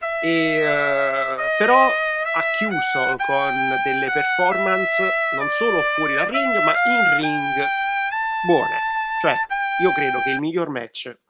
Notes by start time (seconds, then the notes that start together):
0.01 E5
1.37 D#5
2.25 E5
2.70 F#5
3.18 G5
4.06 F#5
4.51 E5
5.40 D5
6.33 E5
6.74 F5
7.22 G5
8.11 A5
9.49 G5